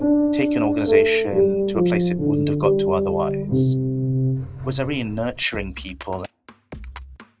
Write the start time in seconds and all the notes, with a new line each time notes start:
0.00 D4
0.86 A3
1.34 G3
1.75 F3
2.18 D3
2.61 G3
3.51 C3